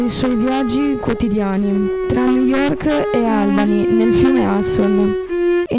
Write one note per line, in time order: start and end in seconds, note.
0.00 1.61 G#4
1.61 2.82 F#4
2.88 3.26 G#4
3.26 3.66 C#4
3.66 4.45 F4
4.45 5.26 F#4
5.29 5.66 F4